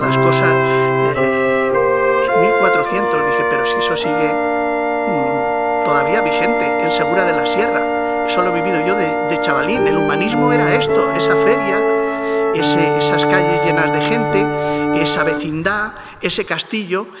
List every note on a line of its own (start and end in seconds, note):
0.00 1.14 C3
0.00 1.15 E4
0.00 1.15 G4
0.00 1.14 C5
1.14 1.72 C4
1.14 2.26 G4
1.14 2.86 C5
1.14 1.71 E5
1.73 2.30 A#3
1.73 2.27 C5
2.26 2.87 A3
2.26 3.97 F4
2.26 2.84 F5
2.85 9.73 A#3
2.85 10.31 A#4
2.85 3.99 D5
4.01 10.87 D4
4.01 9.73 F5
9.73 10.27 G3
9.73 10.30 G5
10.27 10.85 D3
10.27 15.47 A4
10.27 10.87 F5
10.87 12.57 A3
10.87 12.57 C#4
10.87 12.58 E5
12.57 14.29 D3
12.57 15.43 D4
12.57 15.44 F#5
14.31 15.45 D4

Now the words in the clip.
las cosas, eh, en 1400 dije, pero si eso sigue mm, todavía vigente en Segura de la Sierra. Eso lo he vivido yo de, chavalín. El humanismo era esto, esa feria, esas calles llenas de gente, esa vecindad, ese castillo.